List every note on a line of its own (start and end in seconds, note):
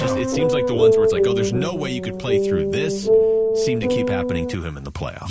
0.00 0.37 C4
0.38 0.76 B3
0.77 1.14 A3
1.14 1.52 G3
1.52 2.26 F#3
2.26 3.02 G3
3.06 3.81 A3
3.82 4.54 B3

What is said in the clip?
just it seems like the ones where it's like, oh, there's no way you could play through this. Seem to keep happening to him in the playoffs.